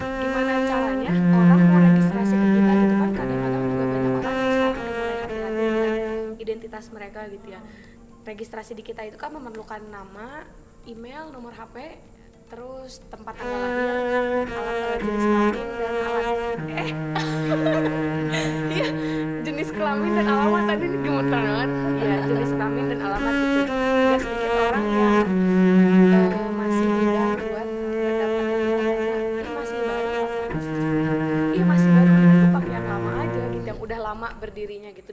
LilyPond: \new Staff \with { instrumentName = "cello" } { \time 4/4 \tempo 4 = 57 c'4 f4 g4 c4 | c'8 ais8 a4 ais2~ | ais1~ | ais8. b4 ais8 gis8 ais4 dis16~ |
dis2~ dis8. gis4 cis16~ | cis2 cis'8 c'8 ais8 gis8 | fis4 gis4 a2 | ais4 dis4 f4 ais,4 | }